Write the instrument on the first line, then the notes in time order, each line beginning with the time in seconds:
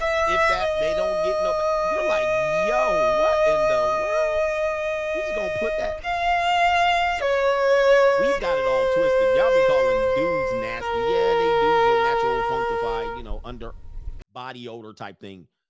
violin
0.00 E5
0.59 D#5
6.03 F5
7.21 C#5
8.41 C5
10.80 A#4